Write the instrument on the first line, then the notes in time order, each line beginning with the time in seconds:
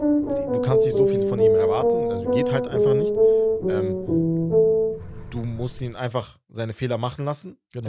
tuba
0.00 D4
0.26 C#4
0.47 B3
0.69 A3
0.93 G3
1.37 A3
1.80 A#3
2.25 B3
2.72 G#3
3.15 A3
3.62 F#3
4.08 E3
4.50 A3